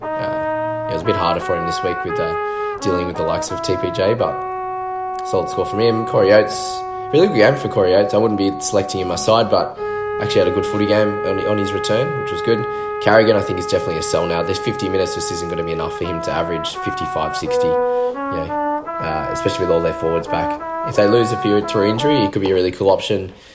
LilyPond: \new Staff \with { instrumentName = "trombone" } { \time 4/4 \tempo 4 = 86 dis'4. e'8 fis'4 gis'4 | cis'8 dis'8 e'4 fis'2~ | fis'1~ | fis'2 gis'2~ |
gis'1~ | gis'2. e'4 | fis'4 b4 cis'8 d'8 e'4~ | e'4 d'8 e'8 fis'4 e'8 d'8 | }